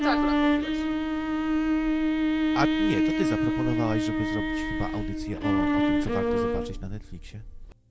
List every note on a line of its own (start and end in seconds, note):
0.00 0.62 D4
0.62 5.40 D#4
5.42 6.06 D4
6.08 6.72 A#3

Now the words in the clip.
ty akurat mówiłeś. A nie, to ty zaproponowałaś, żeby zrobić chyba audycję o, o tym, co warto zobaczyć na Netflixie.